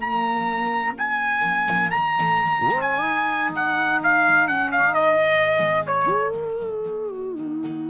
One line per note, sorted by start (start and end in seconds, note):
0.00 0.94 A#5
0.97 1.90 G#5
1.90 2.81 A#5
2.81 3.51 G#5
3.55 4.02 F#5
4.03 4.47 F5
4.47 4.70 F#5
4.71 4.94 F5
4.94 5.87 D#5
5.87 6.33 C#5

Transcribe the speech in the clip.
oh. Oh, uh.